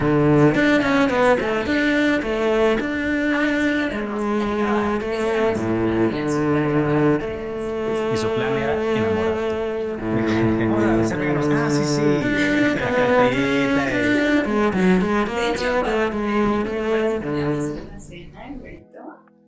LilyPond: \new Staff \with { instrumentName = "cello" } { \time 4/4 \tempo 4 = 108 d4 d'8 cis'8 b8 a8 d'4 | a4 d'2 gis4~ | gis4 a4 a,4 d4~ | d4 a2.~ |
a2 a,2 | d2 d'4 b4 | cis'4 d'4 gis8 fis8 gis8 ais8 | b8 a8 gis4 a4 d4 | }